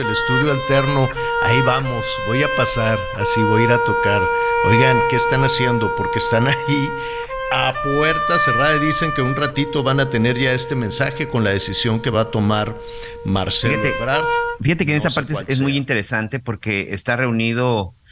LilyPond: \new Staff \with { instrumentName = "oboe" } { \time 4/4 \tempo 4 = 132 ais'4 c''4. ais'4. | c''2. ais'4~ | ais'1~ | ais'1 |
c''4 d''2.~ | d''4 ais'2.~ | ais'1~ | ais'2 c''4 ais'4 | }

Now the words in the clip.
el estudio alterno. Ahí vamos, voy a pasar, así voy a ir a tocar. Oigan, ¿qué están haciendo? Porque están ahí a puerta cerrada dicen que un ratito van a tener ya este mensaje con la decisión que va a tomar Marcelo Fíjate, Ebrard. Fíjate que en esa parte es, muy interesante porque está reunido,